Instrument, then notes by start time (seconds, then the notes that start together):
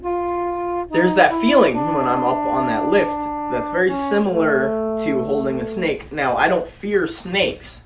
saxophone
0.00 F4
0.87 D#4
1.27 E4
1.70 D4
3.84 C#4
4.25 A3